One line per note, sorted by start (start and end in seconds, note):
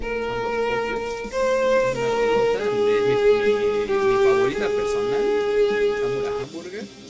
0.01 1.30 A#4
1.31 1.94 C5
1.94 2.58 A#4
2.58 3.87 G#4
3.87 4.52 G4
4.53 6.44 G#4